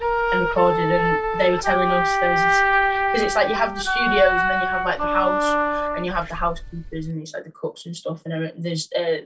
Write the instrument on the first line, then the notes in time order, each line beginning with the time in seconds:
oboe
0.00 A#4
0.56 A4
1.63 G4
3.84 F#4
4.97 D4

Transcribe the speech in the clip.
and recorded, and they were telling us there was this because it's like you have the studios, and then you have like the house, and you have the housekeepers, and it's like the cooks and stuff, and there's uh,